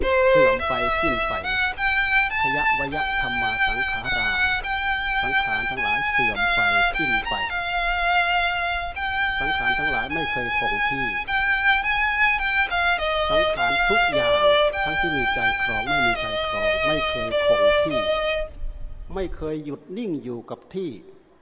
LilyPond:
\new Staff \with { instrumentName = "violin" } { \time 4/4 \tempo 4 = 104 c''4 e''4. fis''8 g''4 | a''4 g''2 fis''4 | g''2 gis''4 f''4 | g''8 ais''8 f''2~ f''8 g''8~ |
g''4. gis''2 g''8~ | g''8 gis''4 g''8 f''8 dis''4 f''8~ | f''8 d''4 g''2 f''8 | dis''2 d''4 dis''4 | }